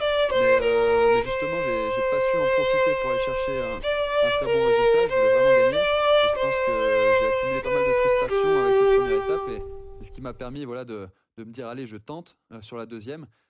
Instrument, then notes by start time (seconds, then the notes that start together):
violin
0.00 D5
0.30 C5
0.60 A#4
1.24 C5
3.83 D5
4.45 A#4
5.09 C5
5.72 D5
6.35 C5
7.64 B4
8.28 G4